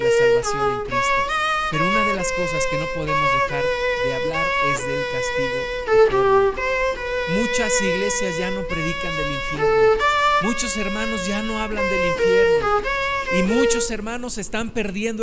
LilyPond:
\new Staff \with { instrumentName = "viola" } { \time 4/4 \tempo 4 = 138 ais'4 gis'4 cis''4 dis''4 | cis''4 c''2 cis''4 | b'2 cis''4 b'4~ | b'4. a'8 g'4 c''4 |
b'1 | cis''2 a'4 d''4 | cis''2. c''4 | ais'4 gis'8 cis''4 c''8 ais'4 | }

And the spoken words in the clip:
la salvación en Cristo. Pero una de las cosas que no podemos dejar de hablar es del castigo eterno. muchas iglesias ya no predican del infierno. Muchos hermanos ya no hablan del infierno. Y muchos hermanos están perdiendo